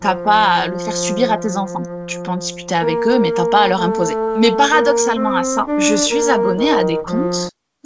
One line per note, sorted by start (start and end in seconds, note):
0.00 2.80 F3
2.80 3.73 A#3
3.76 4.70 A3
4.70 5.14 A#3
5.14 5.61 C4
5.66 6.09 D4
6.09 6.55 A#3
6.55 7.01 D#3
7.06 7.49 F3